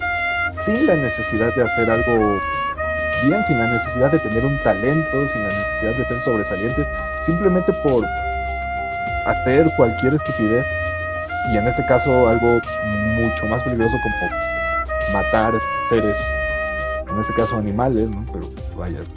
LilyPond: \new Staff \with { instrumentName = "trumpet" } { \time 4/4 \tempo 4 = 109 f''4 dis''2 f''8 dis''8 | cis''4 dis''4 f''4 dis''4~ | dis''1~ | dis''2~ dis''8 f''4.~ |
f''2~ f''8 dis''4.~ | dis''8 f''2~ f''8 dis''4~ | dis''4 gis''4 e''4 dis''4 | cis''4 dis''2 cis''4 | }